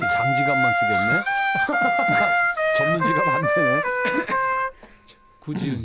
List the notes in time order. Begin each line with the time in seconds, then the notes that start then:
0.00 F5
1.25 G5
1.72 F5
2.56 D#5
2.99 C5
3.42 D5
3.83 B4
4.30 C5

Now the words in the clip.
씨. 장지갑만 쓰겠네? 접는 지갑 안 되네? 구지은